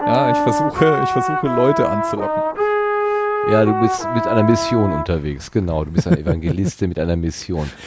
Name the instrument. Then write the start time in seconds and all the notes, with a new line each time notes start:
trombone
0.00 D4
0.75 F#4
1.44 E4
2.18 D#4
2.56 G#4
3.65 F#4
4.00 E4